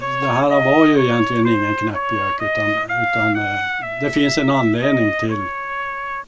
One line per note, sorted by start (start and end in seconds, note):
0.00 0.47 C#5
0.49 0.96 D#5
0.96 1.44 C#5
1.44 1.92 C5
1.93 2.39 C#5
2.39 2.87 D#5
2.88 3.35 F5
3.35 3.82 F#5
3.82 4.78 E5
4.80 5.28 D#5
5.29 6.24 C#5